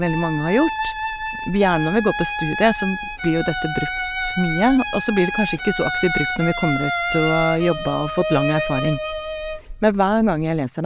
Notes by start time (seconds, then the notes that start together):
0.00 A5
1.59 G#5
3.18 F#5
4.78 G#5
5.58 F#5
6.38 F5
7.59 D#5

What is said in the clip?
veldig mange har gjort. Gjerne når vi går på studiet, så blir jo dette brukt mye. Og så blir det kanskje ikke så aktivt brukt når vi kommer ut og har jobba og fått lang erfaring. Men hver gang jeg leser